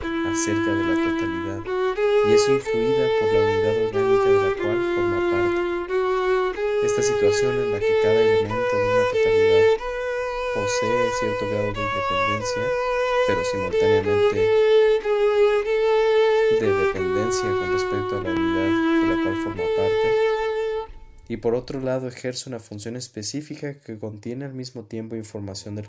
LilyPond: \new Staff \with { instrumentName = "violin" } { \time 4/4 \tempo 4 = 92 e'2~ e'8 fis'8 gis'4 | a'2 g'4 f'4~ | f'4 fis'4 gis'2 | a'4 b'4 a'4 b'4~ |
b'2 cis''4 b'4~ | b'4 a'8 gis'8 a'4 gis'4 | a'4. g'8 fis'2 | e'2 a'2 | }